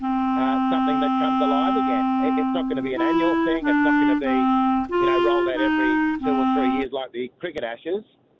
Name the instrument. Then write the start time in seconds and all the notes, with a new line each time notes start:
clarinet
0.00 C4
2.94 E4
3.60 D4
4.21 C4
4.89 F4
5.52 D#4
6.19 C4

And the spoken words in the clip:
uh, something that comes alive again. It's not going to be an annual thing. It's not going to be, you know, rolled out every two or three years like the cricket ashes,